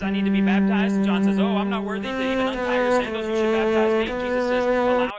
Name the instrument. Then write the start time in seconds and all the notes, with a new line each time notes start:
cello
0.00 G3
2.03 C4
2.53 B3
3.05 A3
4.07 B3